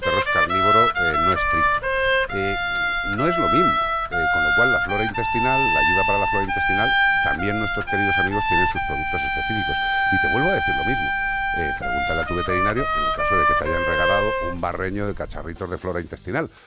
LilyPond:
\new Staff \with { instrumentName = "oboe" } { \time 4/4 \tempo 4 = 132 c''8 d''8 e''4 f''8 e''8 d''4 | c''4 f''2 e''4~ | e''4 f''4.~ f''16 g''8 a''8.~ | a''2~ a''16 g''4.~ g''16~ |
g''16 f''4 g''4 a''4 g''8.~ | g''1~ | g''2 f''4 dis''8 d''8 | dis''4 d''4 c''2 | }